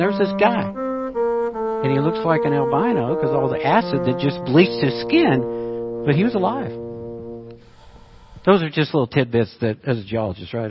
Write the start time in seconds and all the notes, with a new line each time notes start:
0.00 G3
0.73 C4
1.13 A#3
1.52 A3
2.27 A#3
3.05 D#3
3.78 F3
4.52 A#2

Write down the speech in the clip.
there's this guy, and he looks like an albino because all the acid that just bleached his skin, but he was alive. Those are just little tidbits that, as a geologist, right?